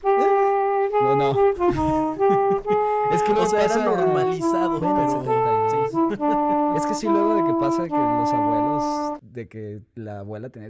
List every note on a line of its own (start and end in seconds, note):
0.02 0.89 G4
0.89 1.31 G#4
1.31 1.53 G4
1.55 1.73 F4
1.73 2.16 D#4
2.16 2.60 G4
2.64 3.94 G#4
3.94 4.37 F#4
4.37 4.79 E4
4.79 5.23 D4
5.25 5.89 A4
5.89 6.11 E4
6.16 7.01 D4
7.01 7.86 E4
7.86 9.18 D4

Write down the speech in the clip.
Eh. No, no. es que luego o sea, era normalizado, bueno, pero 72. Sí. es que sí, luego de que pasa que los abuelos, de que la abuela tenía